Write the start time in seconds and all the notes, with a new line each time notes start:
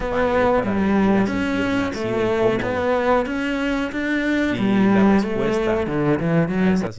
0.00 B3
0.63 G3
1.27 C#4
1.94 A3
2.62 B3
3.26 C#4
3.92 D4
4.58 G3
5.23 A3
5.86 D3
6.19 E3
6.48 F#3